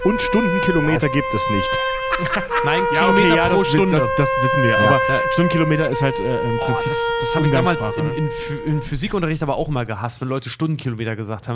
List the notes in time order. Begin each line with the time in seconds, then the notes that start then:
0.00 B4
1.00 C5
2.49 A#4
3.96 C5
5.91 A#4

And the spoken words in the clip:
Und Stundenkilometer gibt es nicht. Nein, ja, Kilometer okay, ja, pro das, Stunde. Das, das wissen wir. Aber Stundenkilometer ist halt äh, im Oh, Prinzip. das das habe ich damals in, ne? in, Phy- in Physikunterricht aber auch immer gehasst, wenn Leute Stundenkilometer gesagt haben.